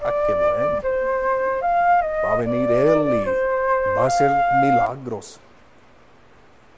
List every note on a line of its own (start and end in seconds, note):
0.00 0.81 D5
0.83 1.61 C5
1.61 2.01 F5
2.01 2.42 D#5
2.44 3.25 D5
3.25 4.06 C5
4.06 4.86 F5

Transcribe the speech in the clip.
¡Ah, qué bueno! Va a venir Él y va a hacer milagros.